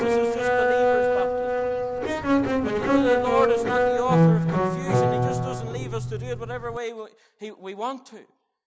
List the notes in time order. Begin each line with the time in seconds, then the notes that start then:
0.00 A#3
0.38 B3
2.06 D#4
2.23 C#4
2.45 C4
2.63 G#3
2.85 C#4
3.05 B3
3.25 A#3
3.68 B3
4.09 E3
4.52 F#3
4.90 B2